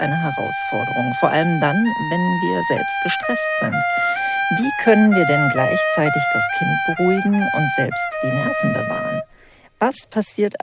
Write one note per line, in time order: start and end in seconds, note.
0.00 1.85 G5
1.85 2.76 A#5
2.76 3.22 G5
3.22 3.68 D#5
3.71 4.15 F5
4.15 4.62 G5
4.62 4.85 G#5
4.85 5.08 G5
5.11 5.54 F5
5.54 6.01 D#5
6.04 6.48 F5
6.48 6.95 G5
6.96 7.16 F5
7.16 7.28 G5
7.32 7.39 G#5
7.39 7.86 G5
7.90 8.11 F5
8.11 9.27 D#5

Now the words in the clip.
eine Herausforderung, vor allem dann, wenn wir selbst gestresst sind. Wie können wir denn gleichzeitig das Kind beruhigen und selbst die Nerven bewahren? Was passiert